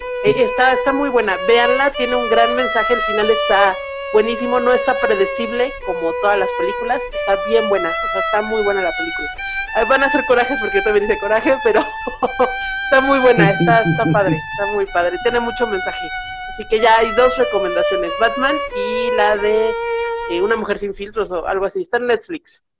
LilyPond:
\new Staff \with { instrumentName = "violin" } { \time 4/4 \tempo 4 = 93 b'2 cis''4 d''4 | e''4 d''8. cis''2~ cis''16~ | cis''4 b'2 d''4 | e''4 fis''4. g''8 a''4 |
g''4 a''2 g''4~ | g''2 a''4 fis''4~ | fis''2 e''4 d''4 | cis''4 b'4 ais'2 | }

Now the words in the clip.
Eh, está, está muy buena. Véanla, tiene un gran mensaje, el final está buenísimo, no está predecible como todas las películas, está bien buena, o sea, está muy buena la película. Van a ser corajes porque yo también hice coraje, pero está muy buena, está, está padre, está muy padre, tiene mucho mensaje. Así que ya hay dos recomendaciones, Batman y la de eh, Una mujer sin filtros o algo así, está en Netflix,